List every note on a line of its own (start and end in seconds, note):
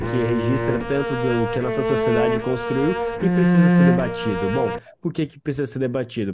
0.01 0.80 A#2
0.80 1.60 A#3
1.61 2.40 A3
2.40 3.20 A#3
3.21 3.99 F3
3.99 4.79 A#3